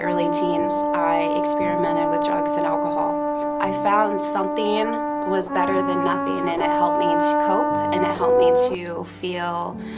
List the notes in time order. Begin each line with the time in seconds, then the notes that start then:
0.00 D4
5.47 C#4
6.59 D4
8.18 B3